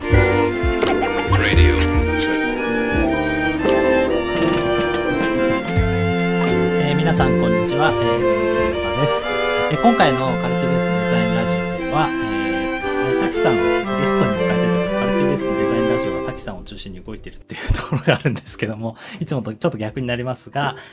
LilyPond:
<<
  \new Staff \with { instrumentName = "violin" } { \time 4/4 \tempo 4 = 117 ais'4 f''2. | g''4 gis''4 g''4 a''4 | ais''4 g''4. f''4.~ | f''2 c''4 d''4 |
c''4 d''4 f''4 e''4 | f''2. g''4~ | g''2 f''4 e''4 | d''2 c''2 | }
  \new Staff \with { instrumentName = "violin" } { \time 4/4 f'2 ais'2~ | ais'2. c''4 | d''2 c''4 a'4~ | a'2. ais'4 |
c''4 ais'4 d''4 c''4~ | c''1~ | c''4 g'4 a'8 b'8 c''4~ | c''4 b'4 g'2 | }
  \new Staff \with { instrumentName = "viola" } { \time 4/4 d'4 c'4 d'8 dis'8 f'8 d'8 | dis'4 ais4 dis'2 | f'2 e'4 c'4~ | c'2 f'2~ |
f'4. g'8 gis'4 g'4 | a'2. e'4~ | e'4 d'8 e'8 f'4 g'4 | a'4 g'8 f'8 e'2 | }
  \new Staff \with { instrumentName = "cello" } { \time 4/4 ais4 a4 ais8 c'8 d'8 ais8 | dis'4 d'4 dis'4 c'4 | ais2 c'4 f4~ | f2. ais4 |
a4 ais4 b4 c'4 | f2. c'4~ | c'4 b4 a4 g4 | f4 g4 c2 | }
>>